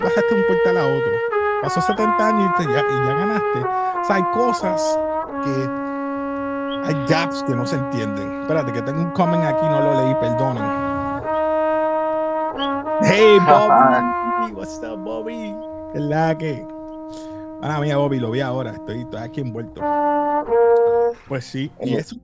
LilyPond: \new Staff \with { instrumentName = "trombone" } { \time 4/4 \tempo 4 = 91 ais'2 gis'8 fis'8 f'4 | gis'4. fis'8 f'4 dis'4 | cis'1~ | cis'2 dis'2 |
cis'4 dis'2 cis'8 dis'8 | f'2 dis'2~ | dis'1~ | dis'2 d'4 ais4 | }